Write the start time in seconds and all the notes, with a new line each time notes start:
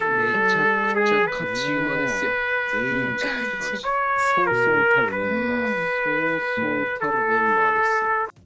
0.00 A4
0.95 G#4
1.26 B4
3.83 C#5
4.46 A#4
5.11 B4
7.00 A4